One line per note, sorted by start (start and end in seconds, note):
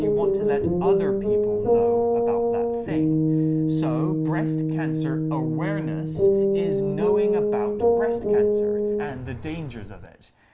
0.00 0.21 G#3
0.21 0.39 G3
0.39 0.59 G#3
0.63 0.82 F3
0.82 1.22 G3
1.22 1.63 G#3
1.64 2.86 A#3
2.86 6.15 D#3
6.17 6.96 G3
6.96 7.79 G#3
7.80 8.21 A#3
8.24 9.06 G#3